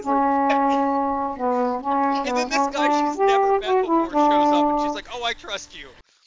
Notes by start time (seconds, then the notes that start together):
0.00 C#4
1.37 B3
1.81 C#4
2.24 B3
2.48 C#4
2.73 D4
3.15 G4
3.62 F#4
3.84 E4
4.10 D4